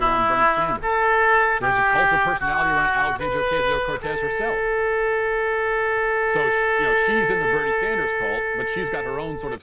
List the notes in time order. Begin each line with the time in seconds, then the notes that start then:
0.00 E4
0.82 A4
1.61 G4
2.40 F#4
3.19 B4
4.01 A4